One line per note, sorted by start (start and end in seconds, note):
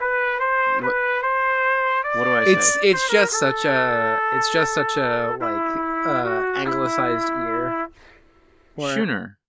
0.00 0.39 B4
0.39 0.81 C5
0.82 1.22 B4
1.22 2.03 C5
2.03 2.87 D5
2.92 3.09 C5
3.09 3.29 A#4
3.32 5.40 A4
5.40 6.24 E4
6.24 6.66 F#4
6.66 7.91 E4